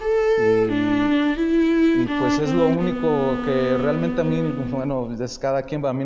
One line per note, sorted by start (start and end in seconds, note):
0.00 0.68 A4
0.68 1.36 D4
1.36 2.06 E4
2.07 2.42 D4
2.43 2.78 C4
2.78 4.88 B3